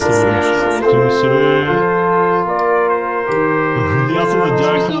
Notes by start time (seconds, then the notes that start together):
0.00 A#3 D4 F4 A#4
0.80 A3 C4 C5
1.25 G4
1.64 F3 F4 A4
2.45 A#3 A#4 D5
2.88 C5
3.27 D#3 G4
4.09 F3 F4 A4
4.49 D#4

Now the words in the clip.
се върнеш? се Ти не си ли... И аз се надявах, ама